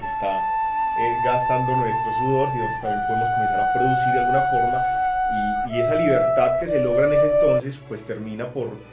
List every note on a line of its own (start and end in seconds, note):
0.00 2.81 A5
2.81 5.67 F#5
5.69 6.64 E5
6.66 7.60 D5